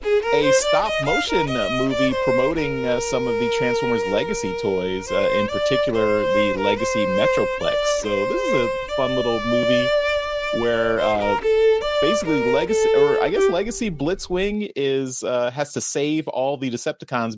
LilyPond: \new Staff \with { instrumentName = "violin" } { \time 4/4 \tempo 4 = 142 gis'8 ais'8 c''8 d''8 dis''8 f''8 ais'8 dis''8~ | dis''8 d''8 c''4 ais'2~ | ais'1 | c''4 d''4 c''4. ais'8 |
c''2 d''4 c''4~ | c''4 d''2.~ | d''2 c''8 ais'8 a'4 | d''4 ais'4 a'4. g'8 | }